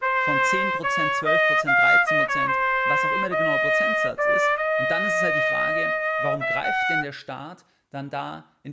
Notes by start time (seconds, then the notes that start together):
0.01 C5
0.82 C#5
1.24 D#5
1.66 F5
2.06 D#5
2.28 C#5
2.47 C5
3.30 D#5
4.17 D5
4.57 D#5
6.39 E5
6.63 F#5